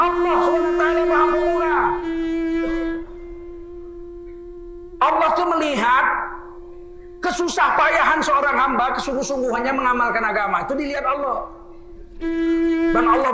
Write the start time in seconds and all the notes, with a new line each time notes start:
0.00 F4
2.02 E4
3.02 F4
12.21 E4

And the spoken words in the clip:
Allah SWT Maha Pemurah. Allah tuh melihat kesusah payahan seorang hamba, kesungguh-sungguhannya mengamalkan agama. Itu dilihat Allah. Dan Allah